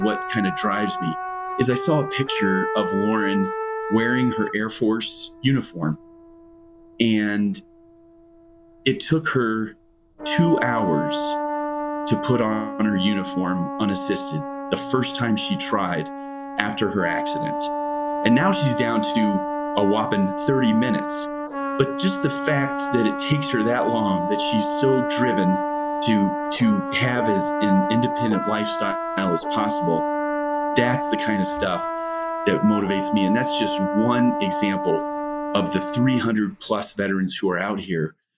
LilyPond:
\new Staff \with { instrumentName = "trombone" } { \time 4/4 \tempo 4 = 53 fis'4. g'8 a'2 | e'1~ | e'4 d'2 cis'4~ | cis'2. d'4~ |
d'2. cis'4~ | cis'4 d'2~ d'8 cis'8 | d'4 e'4 d'2 | e'4 d'2. | }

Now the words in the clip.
what kind of drives me, is I saw a picture of Lauren wearing her Air Force uniform, and it took her two hours to put on her uniform unassisted the first time she tried after her accident. And now she's down to a whopping 30 minutes. But just the fact that it takes her that long, that she's so driven to, to have as an independent lifestyle as possible, that's the kind of stuff that motivates me. And that's just one example of the 300 plus veterans who are out here